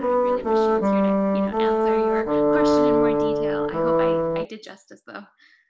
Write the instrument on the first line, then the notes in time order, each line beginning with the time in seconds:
bassoon
0.00 B3
0.43 A3
0.80 G3
1.51 A3
2.25 D3
3.71 E3